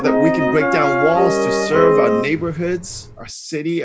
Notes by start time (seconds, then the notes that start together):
0.00 C4 D#4 G#4 D#5
0.30 F#4
0.57 C#4 F4 F5
1.15 G3 A#4 D#5
1.69 G#3 C4 G#4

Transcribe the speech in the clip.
that we can break down walls to serve our neighborhoods, our city,